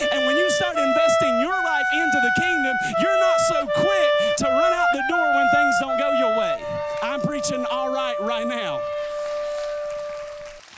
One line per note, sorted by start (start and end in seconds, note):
0.00 0.73 D5
0.74 1.47 E5
1.49 2.92 F#5
2.92 3.65 E5
3.66 4.39 D5
4.40 4.76 E5
4.76 4.94 F5
4.97 5.10 G5
5.10 5.83 F5
5.86 6.58 E5
6.58 10.60 D5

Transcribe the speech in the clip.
And when you start investing your life into the kingdom, you're not so quick to run out the door when things don't go your way. I'm preaching all right right now.